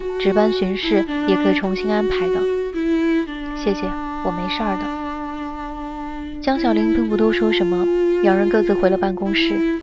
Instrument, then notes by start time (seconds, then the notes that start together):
viola
0.00 F#4
0.83 E4
1.07 D4
1.64 F#4
2.73 E4
3.26 D4
6.55 E4
7.09 F4
9.25 E4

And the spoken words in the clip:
值班巡视也可以重新安排的。谢谢，我没事儿的。江小玲并不多说什么，两人各自回了办公室。